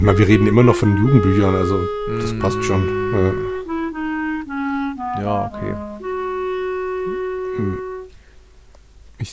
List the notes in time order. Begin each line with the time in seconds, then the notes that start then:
0.00 G#4
0.28 F#4
0.57 F4
0.81 D#4
1.04 G#4
2.37 F#4
3.65 E4
3.91 D#4
4.45 C#4
4.95 B3
5.22 A#3
5.48 G#3
6.00 F#4